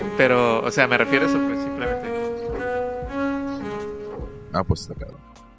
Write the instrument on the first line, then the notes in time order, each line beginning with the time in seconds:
double bass
0.00 G#3
1.03 C#4
1.80 B3
2.02 A#3
2.58 B3
3.08 C#4
3.61 G#3